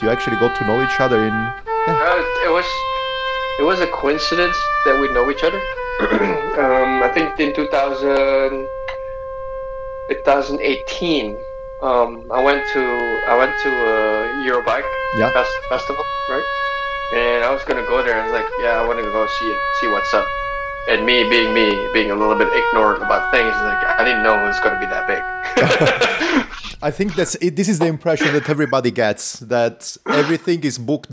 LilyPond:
\new Staff \with { instrumentName = "oboe" } { \time 4/4 \tempo 4 = 73 g'2 a'8 b'8 c''4~ | c''4 d''4. c''8 b'8 a'8 | g'4 c''2.~ | c''2. gis'4~ |
gis'2 c''4 cis''4~ | cis''4. b'8 a'8 b'8 cis''4~ | cis''4. b'4. ais'4 | fis'1 | }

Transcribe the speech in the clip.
You actually got to know each other in yeah. Uh, it was it was a coincidence that we know each other. um, I think in 2000, 2018, um, I went to I went to a Eurobike Yeah. fest, festival, right? And I was gonna go there. I was like, yeah, I want to go see it, see what's up. And me being me, being a little bit ignorant about things, like I didn't know it was gonna be that big. I think that's it, this is the impression that everybody gets that everything is booked